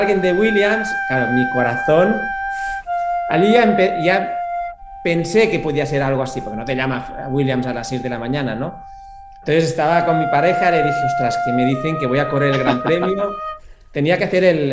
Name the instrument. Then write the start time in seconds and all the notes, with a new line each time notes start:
flute
0.00 G5
2.85 F5
4.72 G5
9.87 F5
11.71 D#5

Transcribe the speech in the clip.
alguien de Williams, claro, mi corazón, allí ya, ya pensé que podía ser algo así, porque no te llama Williams a las 6 de la mañana, ¿no? Entonces estaba con mi pareja, le dije, ostras, que me dicen que voy a correr el Gran Premio. Tenía que hacer el,